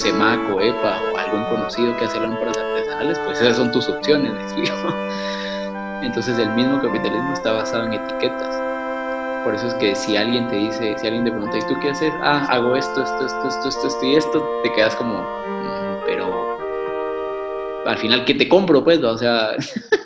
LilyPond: <<
  \new Staff \with { instrumentName = "clarinet" } { \time 4/4 \tempo 4 = 105 a'4 cis''4 dis''4 e''4 | cis''4 fis''2 d''4~ | d''2 g''2 | a''4 g''2.~ |
g''1 | a''2 f''2 | d''1~ | d''4 dis''2. | }
  \new Staff \with { instrumentName = "violin" } { \time 4/4 e'4 a'2 b'4 | a'2. b'4~ | b'2. c''4~ | c''1~ |
c''1~ | c''1 | ais'1~ | ais'1 | }
  \new Staff \with { instrumentName = "trombone" } { \time 4/4 cis'4 e'4 fis'4 e'4~ | e'4 d'2.~ | d'2. e'4 | f'4 e'2.~ |
e'1 | f'1~ | f'2. g'4 | gis'8 f'8 g'2. | }
  \new Staff \with { instrumentName = "bassoon" } { \time 4/4 a,4 a4 gis8 fis8 gis4 | a4 d2 g4~ | g2. c'4 | g8 f8 c'2.~ |
c'1 | f2 a2 | ais2 gis4 g4 | ais4 dis2. | }
>>